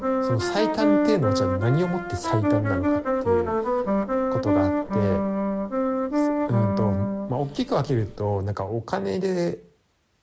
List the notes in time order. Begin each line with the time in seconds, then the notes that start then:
0.00 C4
0.37 F4
0.56 D#4
0.78 D4
1.21 C4
1.59 F4
2.23 E4
2.41 D4
2.63 C#4
2.81 D4
3.04 C4
3.24 A#3
3.45 A3
3.63 B3
3.85 G3
4.06 C4
4.44 D4
4.89 G3
5.69 C4
6.10 D4
6.50 G3